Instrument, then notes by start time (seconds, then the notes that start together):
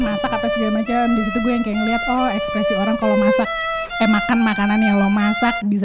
violin
0.00 D5
0.85 E5
1.73 F5
2.17 D5
3.01 C5
3.43 E5
3.89 F5
4.31 G5
5.19 F5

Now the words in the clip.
masak apa segala macam. Di situ gue yang kayak ngeliat oh ekspresi orang kalau masak eh makan makanan yang lo masak bisa